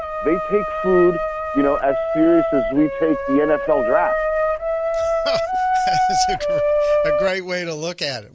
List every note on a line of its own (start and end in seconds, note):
0.00 1.82 D#5
1.83 2.74 E5
2.75 3.66 C#5
3.66 4.57 D#5
4.58 5.46 E5
5.46 6.37 F#5
6.39 7.28 D5